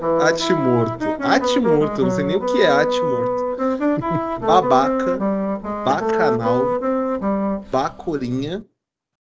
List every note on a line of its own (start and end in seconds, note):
0.00 0.38 E3
0.38 0.98 E4
0.99 1.18 D#4
1.18 1.38 C#4
1.39 1.59 B3
1.63 1.79 A#3
1.79 1.99 G#3
2.00 2.39 F#3
2.39 3.57 B3
3.57 3.77 C4
3.79 3.99 D4
4.00 4.40 E4
4.41 4.60 A3
4.60 4.80 B3
4.80 5.18 C4
5.18 5.58 G3
5.63 5.98 G#3
5.98 6.38 A3
6.42 6.80 B3
6.80 7.20 C4
7.20 7.60 G3